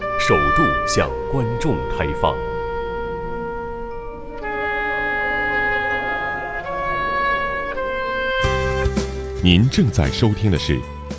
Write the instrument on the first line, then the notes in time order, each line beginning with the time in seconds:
oboe
0.00 D5
1.08 A#4
4.41 G#4
6.64 C#5
7.75 C5